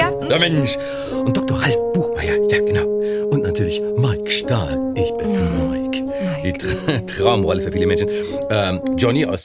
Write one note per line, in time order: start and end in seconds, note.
0.00 0.53 C#3
0.54 1.09 C#4
1.10 1.65 C4
1.66 2.21 A#3
2.22 4.42 G#3
4.43 4.67 C#4
4.67 4.95 C4
4.95 5.50 A#3
5.52 6.06 C4
6.06 6.61 C#4
6.61 7.16 F#3
7.17 7.71 G3
7.71 8.26 G#3
8.30 8.81 C#4
8.81 9.35 C4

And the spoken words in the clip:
ja. Mhm. der Mensch. Und Dr. Ralf Buchmeier, ja genau. Und natürlich Mike Stahl, ich bin oh, Mike. Mike. Die Tra Traumrolle für viele Menschen. Ähm, Johnny aus